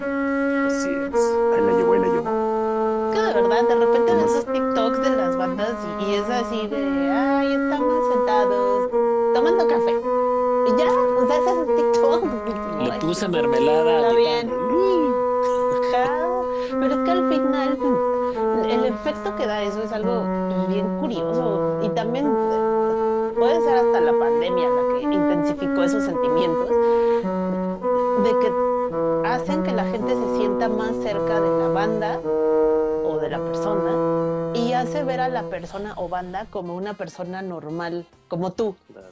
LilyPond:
\new Staff \with { instrumentName = "bassoon" } { \time 4/4 \tempo 4 = 54 cis'4 ais4 a4 ais4 | c'4 gis4 cis'4 b4 | ais4 b4. ais8 gis4 | ais4 b2 c'4 |
b8 a8 gis4 fis4 e4 | a4 ais4 b8 d'8 cis'8 b8 | ais8 fis8 b4 e8 fis8 b,4 | e4 dis4 e2 | }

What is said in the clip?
Así es. Ahí la llevó, ahí la llevó. que de verdad, de repente ves los TikToks de las bandas y, y es así de, ay, estamos sentados tomando café. Y ya, o sea, ese es el TikTok. Le Ay, puse mermelada. Está. Ajá. Pero es que al final, pues, el efecto que da eso es algo pues, bien curioso. Y también eh, puede ser hasta la pandemia la que intensificó esos sentimientos de que hacen que la gente se sienta más cerca de la banda o de la persona y hace ver a la persona o banda como una persona normal, como tú, Claro.